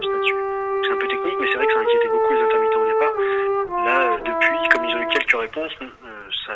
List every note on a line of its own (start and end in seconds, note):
0.00 1.58 G4
1.58 1.84 A4
1.84 2.09 A#4
2.09 3.14 A4
3.14 3.67 G4
3.67 4.19 F4
4.21 5.26 E4